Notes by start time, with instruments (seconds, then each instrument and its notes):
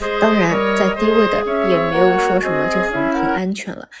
0.00 bassoon G#3, clarinet G#4, oboe C5, flute D#5
0.48 bassoon G3, clarinet A#4, oboe C#5
0.95 bassoon G#3, clarinet G#4, oboe C5
1.45 bassoon C#4, oboe C#5, flute E5
1.69 bassoon C4
1.91 bassoon A#3, clarinet F#4, flute F#5
2.41 bassoon C4, oboe G#4, flute D#5
2.68 clarinet G#4
2.89 bassoon C#4, clarinet E4, flute E5
3.14 oboe A#4, flute F#5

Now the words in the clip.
当然，在低位的也没有说什么就很很安全了。